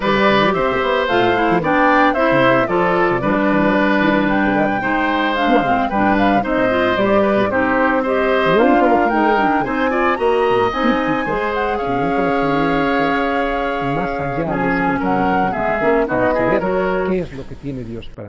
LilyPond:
<<
  \new Staff \with { instrumentName = "flute" } { \time 4/4 \tempo 4 = 112 d''4 e''4 f''4 g''4 | e''4 d''2. | g''2 f''4 g''8 f''8 | dis''4 d''4 c''4 dis''4 |
f''4 g''4 gis''4 ais''4 | gis''4. fis''8 f''2~ | f''2. gis''4 | fis''4 e''4 dis''4 cis''4 | }
  \new Staff \with { instrumentName = "oboe" } { \time 4/4 b'4 c''2 d''4 | c''4 a'4 b'2~ | b'4 c''2 b'4 | c''4. b'8 g'4 c''4~ |
c''8 ais'4. c''8 d''8 dis''4~ | dis''4 c''4 cis''2~ | cis''2. gis'4 | ais'4 gis'4 fis'8 gis'8 ais'4 | }
  \new Staff \with { instrumentName = "clarinet" } { \time 4/4 g'2 f'8 e'8 d'4 | e'4 f'4 d'2~ | d'4 dis'4 d'8 c'8 d'4 | dis'8 f'8 g'4 dis'4 g'4 |
f'4 dis'8 d'8 dis'8 f'8 fis'4 | dis'4 gis'2.~ | gis'2. cis'4~ | cis'4 b8 cis'8 dis'8 e'8 fis'4 | }
  \new Staff \with { instrumentName = "bassoon" } { \time 4/4 g4 c'8 b8 a4 b4 | c'4 f4 g2~ | g4 gis2 g4 | c'4 g4 c'2 |
d'4 dis'4 c'4 ais4 | c'4 gis4 cis'2~ | cis'2. f4 | fis4 gis8 ais8 b4 fis4 | }
>>